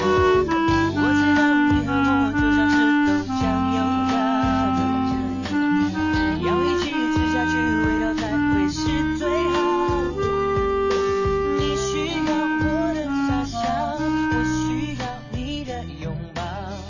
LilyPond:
\new Staff \with { instrumentName = "clarinet" } { \time 4/4 \tempo 4 = 129 fis'4 e'4 d'2 | cis'4 d'2 c'4~ | c'2.~ c'8. d'16~ | d'8. dis'4 f'4 dis'4~ dis'16~ |
dis'4.~ dis'16 d'4 dis'4 f'16~ | f'4.~ f'16 g'2~ g'16~ | g'2 dis'2 | cis'4 ais4 dis'2 | }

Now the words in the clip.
我知道你和我就像是豆浆油条，要一起吃下去，味道才会是最好。需要我的傻笑，我需要你的拥抱，